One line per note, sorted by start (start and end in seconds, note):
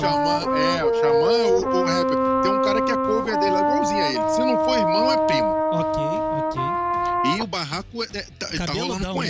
0.00 0.41 D4
0.43 0.80 C4
0.80 1.62 A#3
1.63 3.27 C4
3.31 4.13 D4
4.13 6.56 D#4
6.56 7.38 F4